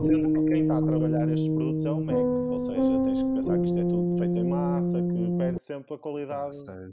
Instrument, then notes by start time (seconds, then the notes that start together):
tuba
0.00 D#3
2.08 B3
2.75 C4
3.46 F3